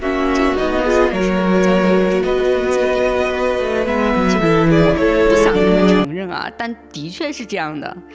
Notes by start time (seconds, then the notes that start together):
0.00 A#3 C#4 F#4 E5
0.56 B3 D#4 D#5
0.83 F4 G#4
1.11 F#3 F#4 A#4 C#5
2.23 B3 B4 D#5
3.59 A3
3.85 G#3 B3 E5
4.15 F#3
4.39 E3 E4 A4
4.69 G#4 D5
4.96 A3 A4 C#5
5.28 G#3
5.52 F#3 D4 D5
5.78 G#4